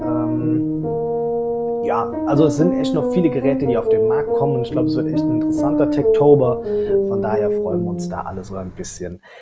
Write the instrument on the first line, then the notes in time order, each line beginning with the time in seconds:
tuba
0.00 D#4
0.39 D#3
0.83 A#3
2.12 D#4
2.35 D4
2.58 C4
2.98 B3
3.40 C4
3.64 A#3
3.84 A3
4.27 A#3
4.71 D#3
5.12 D#4
5.57 D4
6.00 A3
6.42 A#3
6.63 G#3
6.87 G3
7.27 G#3
7.69 F3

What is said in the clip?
Ähm, ja, also es sind echt noch viele Geräte, die auf den Markt kommen und ich glaube, es wird echt ein interessanter Techtober. Von daher freuen wir uns da alle so ein bisschen